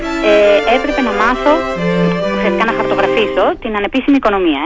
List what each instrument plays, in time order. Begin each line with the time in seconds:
0.00 cello C#4, viola E4, violin E5 A5
0.23 violin G5
0.42 cello D4, viola A4, violin D5 F5
0.63 cello C4
0.87 cello B3, viola G4, violin G5
1.10 violin F5
1.32 cello C4, violin C5 E5
1.75 cello F3, viola A4, violin D5
2.18 cello G3, viola G4, violin B4
2.44 viola F4
2.64 cello C3, viola D#4, violin G4 C5